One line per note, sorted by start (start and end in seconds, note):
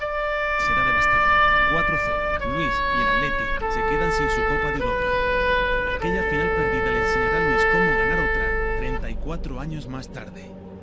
0.00 2.39 D5
2.39 3.59 C#5
3.60 4.79 A4
4.79 5.99 B4
5.99 8.99 A4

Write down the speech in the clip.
será devastador. 4-0. Luis y el Atleti se quedan sin su Copa de Europa. Aquella final perdida le enseñará a Luis cómo ganar otra 34 años más tarde.